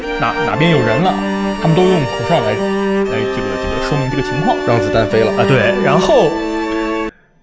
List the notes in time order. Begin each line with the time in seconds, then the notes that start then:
0.00 A#3 D4 A#4 G5
0.50 A3 C5 A5
1.04 G3 D5 A#5
1.56 A3
2.02 A#3 G4
2.57 G3
3.04 C4 D#5 A5
4.08 D4 F#4 D5
5.09 G3 G4 A#5
5.58 F#4 A5
6.12 A3 E4
6.61 C#5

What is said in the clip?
哪哪边有人了，他们都用口哨来来这个这个说明这个情况。让子弹飞了，啊，对，然后